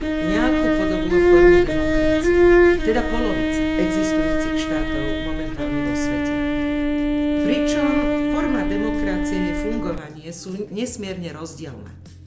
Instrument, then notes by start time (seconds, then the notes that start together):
viola
0.01 D#4
1.10 F4
1.67 D#4
2.23 F4
2.78 D#4
5.57 D4